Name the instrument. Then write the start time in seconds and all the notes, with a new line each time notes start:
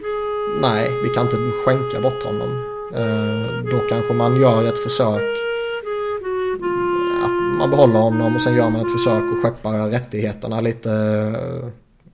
clarinet
0.00 G#4
2.93 A#4
3.63 G#4
5.12 A#4
5.82 G#4
6.20 F#4
6.59 F4
8.06 D#4
8.79 F4